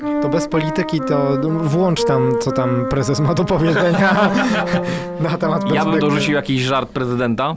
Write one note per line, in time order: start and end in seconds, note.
0.00 0.49 D4
0.50 0.97 D#4
0.97 1.45 C4
1.45 1.94 G#3
1.95 2.45 A#3
2.47 2.96 C4
2.96 3.94 G#3
3.94 4.44 G3
4.45 5.39 F3
5.39 6.37 G3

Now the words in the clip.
To bez polityki to no, włącz tam, co tam prezes ma do powiedzenia na temat Ja bym dorzucił jakiś żart prezydenta.